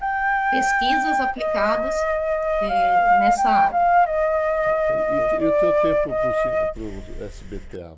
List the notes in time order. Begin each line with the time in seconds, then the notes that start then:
0.00 G5
1.37 D#5
2.68 F5
3.36 G5
3.72 F5
4.05 D#5
5.40 D5
6.07 D#5